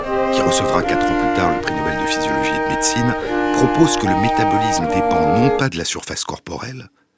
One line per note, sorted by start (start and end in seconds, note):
0.00 0.80 C4
0.00 0.82 G4
0.00 0.83 C5
0.00 0.81 D#5
0.81 1.62 D4
0.81 1.61 F4
0.81 5.23 A#4
0.81 1.61 F5
1.61 3.21 D#4
1.61 3.22 D#4
1.61 3.23 G5
3.24 4.02 D4
3.24 4.03 F4
3.24 4.03 G#5
4.02 4.82 D#4
4.02 4.83 D#4
4.02 4.80 G5
4.80 5.61 A#3
4.80 5.61 D4
4.80 5.60 F5
5.23 5.61 G#4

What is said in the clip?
qui recevra quatre ans plus tard le prix Nobel de physiologie et de médecine, propose que le métabolisme dépend non pas de la surface corporelle,